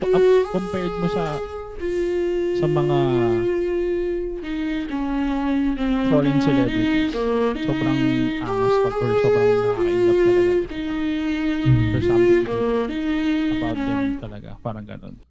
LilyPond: \new Staff \with { instrumentName = "viola" } { \time 4/4 \tempo 4 = 135 fis'4 gis'2. | f'1~ | f'2 dis'4 cis'4~ | cis'4 c'4 cis'4 dis'4 |
ais4 dis'2 g'4 | gis'2 f'2 | dis'2. f'4 | ais4 dis'2 cis'4 | }